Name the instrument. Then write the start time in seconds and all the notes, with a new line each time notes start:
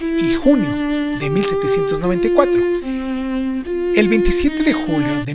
viola
0.00 E4
0.41 D4
1.20 G4
2.02 F4
2.82 C4
3.65 F4
4.46 D#4
4.86 D4